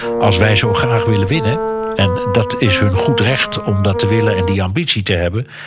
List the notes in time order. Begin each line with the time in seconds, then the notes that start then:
0.00 A#2
0.62 A#3
1.33 A3
1.97 B3
2.63 C4
2.93 A#3
3.25 G#3
3.91 A#3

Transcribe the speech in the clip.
als wij zo graag willen winnen. En dat is hun goed recht om dat te willen en die ambitie te hebben.